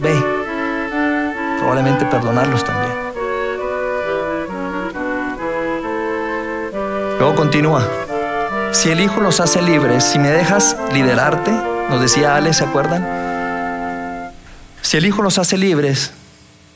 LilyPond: <<
  \new Staff \with { instrumentName = "flute" } { \time 4/4 \tempo 4 = 134 d''4 e''4 fis''4 a''4 | g''4 fis''2 cis''4 | d''2 cis''4 b'4~ | b'4 c''2 d''4~ |
d''4 e''4 f''4 e''4~ | e''4 d''4 f''4 g''4 | e''4 f''2 g''4~ | g''4 f''2. | }
  \new Staff \with { instrumentName = "oboe" } { \time 4/4 a'1 | b'8 cis''8 d''2 cis''4 | b'2 ais'4 fis'4 | gis'4 a'2 b'4~ |
b'4. cis''8 d''2 | cis''4 a'2 ais'4 | c''8 ais'8 a'4 d''2 | c''8 g'8 a'2. | }
  \new Staff \with { instrumentName = "clarinet" } { \time 4/4 fis'4 e'4 d'4 e'4 | d'4 cis'4 b4 fis'4~ | fis'4 g'8 e'8 cis'8 d'16 e'16 d'4 | e'2. g'4~ |
g'2 a'4 ais'4 | a'8 g'8 f'2 e'8 d'8 | c'4 f'2. | e'4 c'2. | }
  \new Staff \with { instrumentName = "bassoon" } { \time 4/4 d'4 cis'4 d'4 cis'4 | b4 ais4 b4 ais4 | b4 e4 fis4 b,4 | e4 a2 g4~ |
g4 e4 d4 g4 | a4 d4 d'4 c'8 ais8 | a8 g8 f8 c'8 ais8 a8 ais8 g8 | c'8 c8 f2. | }
>>